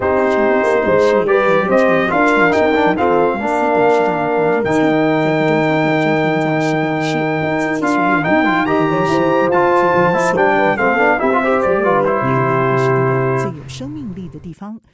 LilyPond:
<<
  \new Staff \with { instrumentName = "trumpet" } { \time 4/4 \tempo 4 = 142 c''2. d''4 | dis''4 f''4 g''4 f''4~ | f''2. g''4~ | g''1~ |
g''2~ g''8 f''4 g''8~ | g''8 ais''2 a''4.~ | a''8 g''4 f''4 e''4 d''8~ | d''8 c''2.~ c''8 | }
  \new Staff \with { instrumentName = "horn" } { \time 4/4 g'2 c''4 b'4 | c''4 ais'2 a'4 | ais'1~ | ais'1~ |
ais'1~ | ais'8 dis''8 cis''8 c''2~ c''8~ | c''4 b'8 a'4 g'8 c''4 | b'4 g'2. | }
  \new Staff \with { instrumentName = "trombone" } { \time 4/4 dis'2. g'4~ | g'4 f'4 dis'8 d'8 c'4 | d'2. dis'4~ | dis'1~ |
dis'2~ dis'8 f'4 dis'8 | f'8 g'2 f'4. | e'8 d'4 c'8 d'8 e'16 f'16 g'4 | f'8 e'2.~ e'8 | }
  \new Staff \with { instrumentName = "tuba" } { \time 4/4 c'4. ais8 gis4 g4 | c'4 d'4 dis'4 f'4 | ais2. dis4~ | dis1~ |
dis4. dis'4 d'4 dis'8~ | dis'8 dis4 e'4 f'4 f8~ | f8 g4 a8 b8 c'4 g8~ | g4 c2. | }
>>